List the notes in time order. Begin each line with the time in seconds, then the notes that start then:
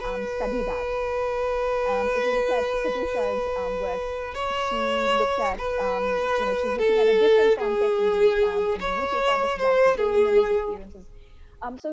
0.00 B4
4.34 C#5
5.58 B4
6.78 A4
7.58 G#4
8.80 C#5
9.58 C5
9.96 G#4